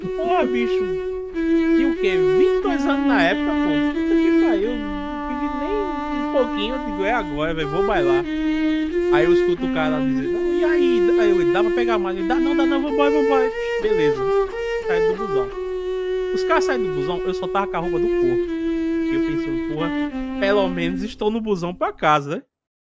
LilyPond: \new Staff \with { instrumentName = "viola" } { \time 4/4 \tempo 4 = 91 fis'2 e'4 fis'4 | cis'4 d'4 e'4 d'4~ | d'2.~ d'8 g'8 | f'8 dis'4 f'4 c'4 f'8~ |
f'2~ f'8 e'4 a'8~ | a'8 ais'8 a'8 g'8 ais'8 a'8 g'8 fis'8~ | fis'2. f'4 | e'2 d'8 c'4. | }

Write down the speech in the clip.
Porra, bicho. Tinha o quê? 22 anos na época, pô. Puta que pariu. Vivi nem um pouquinho. Eu digo, é agora, velho. Vou bailar. Aí eu escuto o cara dizer, não, e aí? Aí eu, dá pra pegar mais? Ele, dá não, dá não, vambora, vambora. Beleza. Sai do busão. Os caras saem do busão, eu só tava com a roupa do corpo. E eu pensando, porra, pelo menos estou no busão pra casa, né?